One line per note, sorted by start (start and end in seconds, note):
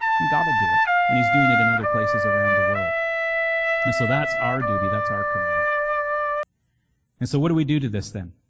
0.00 0.86 A5
0.86 1.79 F5
1.82 2.74 D5
2.74 4.59 E5
4.61 6.43 D5